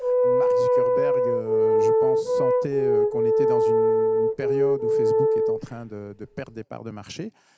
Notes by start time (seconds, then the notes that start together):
0.00 B4
1.44 A4
2.25 B4
2.70 G#4
3.10 A4
4.38 G#4
4.79 A4